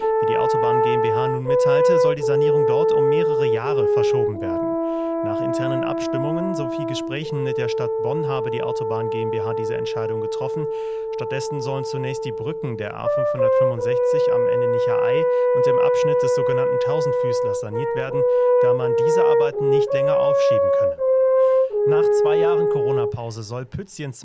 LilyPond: \new Staff \with { instrumentName = "horn" } { \time 4/4 \tempo 4 = 83 a'2 b'4 a'4~ | a'4 gis'4 e'2~ | e'2 a'2~ | a'1~ |
a'2 d''8 c''8 b'4~ | b'1~ | b'8 ais'8 b'4 ais'4 gis'8 cis''8~ | cis''4 c''4 gis'2 | }